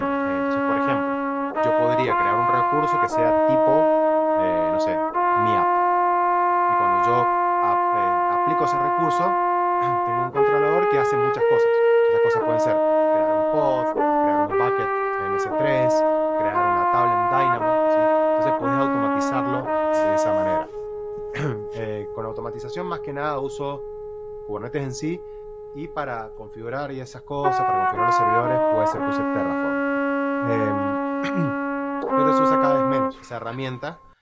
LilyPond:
\new Staff \with { instrumentName = "trombone" } { \time 4/4 \tempo 4 = 58 cis'4. dis'8 f'4 dis'4~ | dis'4 f'2.~ | f'2 gis'4 ais'4 | dis'4. d'8 g'4 dis'4 |
f'4 dis'4 cis'4 dis'4 | gis'1~ | gis'2~ gis'8 fis'8 f'8 dis'8 | cis'2. c'4 | }